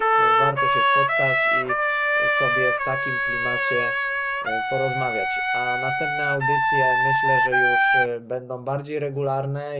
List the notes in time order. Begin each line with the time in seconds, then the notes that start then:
0.00 A4
0.55 C#5
1.08 E5
1.68 D5
2.78 C#5
4.45 F#5
6.39 A5
7.51 G5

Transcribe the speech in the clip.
warto się spotkać i sobie w takim klimacie porozmawiać. A następne audycje myślę, że już będą bardziej regularne.